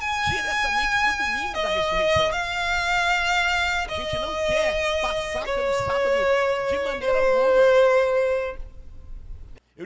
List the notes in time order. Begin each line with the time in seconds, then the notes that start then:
0.00 G#5
1.54 D#5
2.32 F5
3.88 D#5
5.45 C#5
7.00 C5